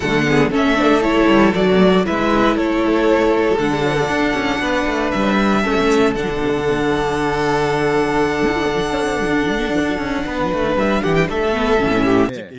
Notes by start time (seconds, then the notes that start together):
0.00 D3 A3 A4 F#5
0.27 B3 G#4
0.50 A3 C#4 A4 E5
0.76 D4
1.01 E4 C#5
1.27 G3
1.54 F#3 F#4 D5
2.05 G#3 E4 B4 E5
2.55 A3 A4 C#5
3.58 D3 D4 F#5
4.09 D4
4.33 C#4
4.59 B3 B4
4.86 A3
5.10 G3 E5
5.61 A3 C#4 A4
6.15 D3 D4 F#5
9.25 D4
9.98 C#4
10.26 B3 B4
10.52 A3
10.76 G3 E5
11.01 E3 G4 F#5
11.14 G5
11.29 A3 A4 E5
11.52 B3
11.78 A2 C#4
12.04 G4